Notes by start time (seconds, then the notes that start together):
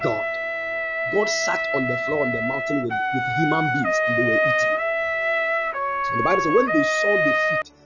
0.00 E5
2.90 F#5
3.84 D#5
4.77 E5
5.73 C#5
6.67 D#5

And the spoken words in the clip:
God. God sat on the floor on the mountain with, with human beings and they were eating. So the Bible says when they saw the feet,